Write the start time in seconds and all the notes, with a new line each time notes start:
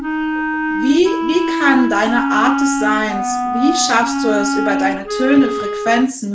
0.00 D#4
1.01 E4
2.03 C#4
3.04 B3
4.00 C#4
5.04 G#4